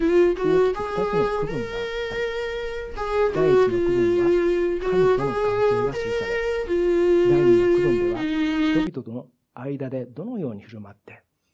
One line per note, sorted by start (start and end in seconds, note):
0.00 0.36 F4
0.37 0.74 F#4
0.74 1.47 G#4
1.47 2.95 A#4
2.96 3.33 G#4
3.34 3.69 F#4
3.69 4.80 F4
4.81 5.18 F#4
5.18 5.92 G#4
5.93 6.67 A#4
6.67 8.15 F4
8.15 8.87 D#4